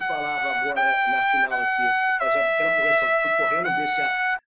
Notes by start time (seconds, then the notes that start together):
0.00 F#5
0.75 G5
1.50 F#5
2.20 E5
3.64 F#5